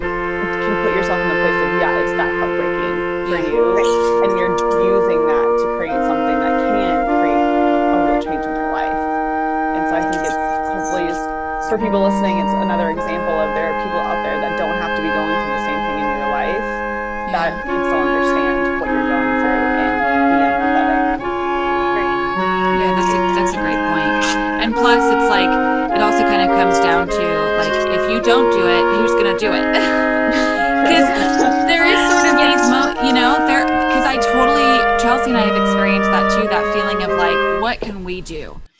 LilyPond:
<<
  \new Staff \with { instrumentName = "flute" } { \time 4/4 \tempo 4 = 51 c''2. d''4~ | d''4 f''2 g''4~ | g''2 ais''4 gis''4~ | gis''1~ |
gis''8 fis''8 f''8 fis''8 gis''4 ais''4 | gis''4 fis''4 f''4 dis''4 | cis''4 dis''4 f''8 fis''8 gis''4 | fis''4 f''4 dis''2 | }
  \new Staff \with { instrumentName = "oboe" } { \time 4/4 a'2. ais'4~ | ais'1~ | ais'2. c''4~ | c''2. cis''4 |
gis'2 cis''2 | c''4 ais'4 gis'8 ais'8 c''4 | ais'4 gis'2 f'4 | ais'8 c''8 d''4 dis''8 d''8 cis''8 c''8 | }
  \new Staff \with { instrumentName = "clarinet" } { \time 4/4 f'1~ | f'4 dis'4 f'4 dis'4~ | dis'1~ | dis'2. f'4 |
dis'4 cis'8 dis'8 f'4 fis'8 f'8 | dis'4 cis'8 dis'8 f'8 g'8 gis'8 fis'8 | f'4 dis'4 cis'8 dis'8 f'4 | dis'4 ais'2 gis'8 g'8 | }
  \new Staff \with { instrumentName = "bassoon" } { \time 4/4 f2. ais4~ | ais4 c'4 d'4 dis'4~ | dis'2 g4 gis4~ | gis2. cis'4 |
c'4 cis'4 cis4 fis4 | gis4 ais8 c'8 cis'4 gis4 | ais4 c'4 cis'4 d'4 | dis'4 gis4 g4 gis4 | }
>>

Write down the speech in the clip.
can put yourself in the place of yeah it's that heartbreaking for yeah. you right. and you're using that to create something that can create a real change in their life and so I think it's hopefully just for people listening, it's another example of there are people out there that don't have to be going through the same thing in your life yeah. that can still understand what you're going through and be empathetic. Right. Yeah, that's a that's a great point. And plus it's like it also kind of comes down to like if you don't do it, who's going to do it? Cuz there is sort of yes. these mo you know, there cuz I totally Chelsea and I have experienced that too, that feeling of like what can we do?